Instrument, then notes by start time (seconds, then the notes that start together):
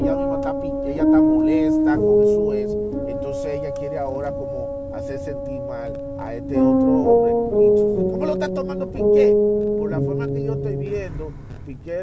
tuba
0.00 C#4
0.98 D#4
1.95 G#3
2.92 C#4
6.54 C4
7.04 A#3
7.50 G#3
7.94 F#3
8.97 G#3
9.92 C#3